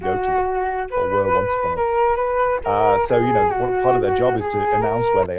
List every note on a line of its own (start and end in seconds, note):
0.01 0.89 F#4
0.90 1.76 B4
1.76 2.16 A#4
2.16 2.60 B4
2.64 3.07 A#4
3.09 3.50 G#4
3.50 4.38 F#4
4.39 4.81 G#4
4.81 5.25 A#4